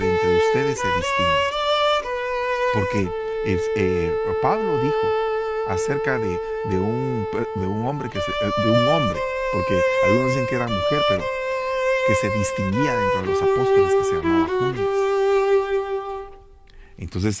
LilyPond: \new Staff \with { instrumentName = "violin" } { \time 4/4 \tempo 4 = 118 a'4. b'8 cis''4 d''4 | b'2 a'2~ | a'1~ | a'1 |
d''2 c''2~ | c''4 d''4 c''2~ | c''4 b'4 g'2 | e'8 fis'8 g'2. | }